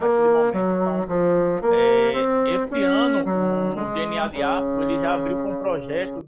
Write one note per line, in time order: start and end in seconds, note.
0.00 0.52 A#3
0.53 1.07 F#3
1.07 1.61 F3
1.61 2.13 A#3
2.13 2.67 C4
2.70 3.24 C#4
3.25 3.75 F#3
3.75 4.29 G#3
4.33 6.21 C#3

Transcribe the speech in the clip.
naquele momento. Então, É, esse ano, o DNA de Aço ele já abriu com um projeto